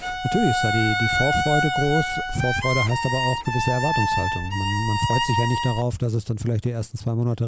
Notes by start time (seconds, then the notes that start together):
0.00 F#5
2.38 G5
2.61 C6
2.89 A#5
3.45 A5
4.50 A#5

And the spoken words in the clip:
Natürlich ist da die die Vorfreude groß. Vorfreude heißt aber auch gewisse Erwartungshaltung. Man man freut sich ja nicht darauf, dass es dann vielleicht die ersten zwei Monate